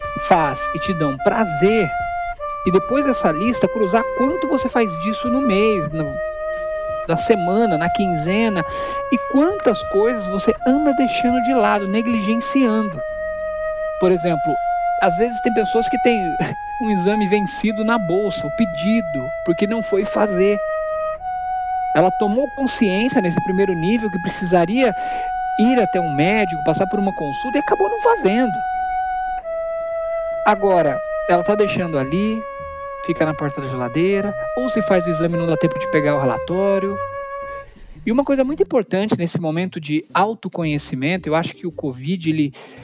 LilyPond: \new Staff \with { instrumentName = "flute" } { \time 4/4 \tempo 4 = 51 d''4 f''4 d''4 c''4 | d''4 dis''4 f''4 cis''4 | dis''4 f''4 cis''4 dis''4 | f''4 fis''4 gis''4 e''4~ |
e''4 dis''4 fis''4 gis''4~ | gis''4 fis''2 gis''4 | fis''4 e''4 dis''4 cis''4~ | cis''4 dis''4 c''4 cis''4 | }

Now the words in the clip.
faz e te dão prazer, e depois dessa lista cruzar quanto você faz disso no mês, no, na semana, na quinzena, e quantas coisas você anda deixando de lado, negligenciando. Por exemplo, às vezes tem pessoas que têm um exame vencido na bolsa, o pedido, porque não foi fazer. Ela tomou consciência nesse primeiro nível que precisaria ir até um médico, passar por uma consulta e acabou não fazendo. Agora, ela está deixando ali, fica na porta da geladeira, ou se faz o exame não dá tempo de pegar o relatório. E uma coisa muito importante nesse momento de autoconhecimento, eu acho que o Covid ele